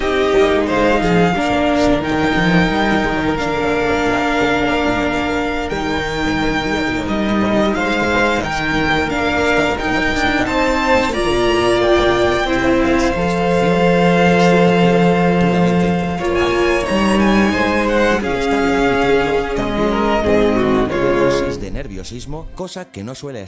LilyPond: <<
  \new Staff \with { instrumentName = "violin" } { \time 4/4 \tempo 4 = 89 dis''4 f''2 g''4~ | g''4 f''2.~ | f''8 g''2 dis''4 f''8~ | f''8 g''4 f''4 g''4 a''8~ |
a''8 ais''4 g''4. f''4~ | f''1~ | f''16 gis''8. ais''8 gis''4 fis''8 f''4~ | f''4 dis''2 cis''4 | }
  \new Staff \with { instrumentName = "violin" } { \time 4/4 g'4 c''8 gis'8 ais'2~ | ais'1~ | ais'2.~ ais'8 c''8~ | c''8 ais'2. c''8~ |
c''8 d''2 c''4.~ | c''1 | cis''2 c''4 gis'4~ | gis'4. ais'8 gis'8 fis'8 f'4 | }
  \new Staff \with { instrumentName = "viola" } { \time 4/4 dis'2 d'4 dis'4~ | dis'4 d'2.~ | d'8 dis'2.~ dis'8~ | dis'4. d'4 dis'4.~ |
dis'8 f'2 e'4 a'8~ | a'1 | f'4 dis'2 cis'4~ | cis'2 c'4 gis4 | }
  \new Staff \with { instrumentName = "cello" } { \time 4/4 c'8 ais8 gis8 f8 ais4 dis8 f8 | g8 dis8 ais2.~ | ais8 dis2 g4 gis8~ | gis8 dis4 ais4 dis'8 d'8 c'8~ |
c'8 ais2 c'4 f8~ | f1 | ais4 g4 gis4 cis'4~ | cis'4 gis4 gis,4 cis4 | }
>>